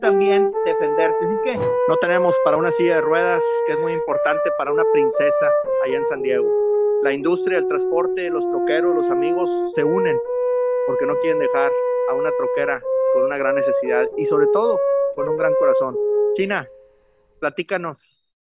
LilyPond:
\new Staff \with { instrumentName = "horn" } { \time 4/4 \tempo 4 = 117 g'4 a'2 b'4 | c''4 ais'2. | d''4 a'4 d''4 c''8 ais'8 | gis'2 fis'2 |
f'2. ais'4 | b'1~ | b'4 c''4 cis''4 a'8 gis'8~ | gis'8 cis''4 c''16 ais'16 c''4 gis'4 | }